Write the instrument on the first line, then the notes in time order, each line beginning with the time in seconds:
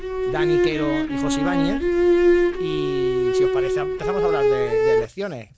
viola
0.00 F#4
0.36 F4
0.72 D#4
1.08 C#4
1.80 F4
2.54 F#4
3.99 G#4
4.68 A4